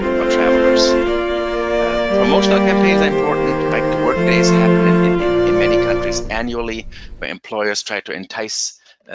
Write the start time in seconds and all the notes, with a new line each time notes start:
0.00 A3 C4 F4 C5
1.06 A#3 D5
2.09 G3 G4
3.10 D#3 C5
4.14 F3 A3 F4
5.19 A#2 F3 D5